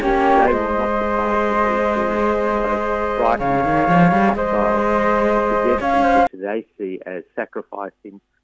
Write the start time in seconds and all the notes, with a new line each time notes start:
0.00 A#3 C#4 G4 C#5
0.46 G#3 G#4 C5 D#5
3.38 C#3 C#5 F5
3.64 D#3
3.88 F3
4.11 G3
4.33 G#3 C5 D#5
5.80 C#4 C#5 F5
6.03 C5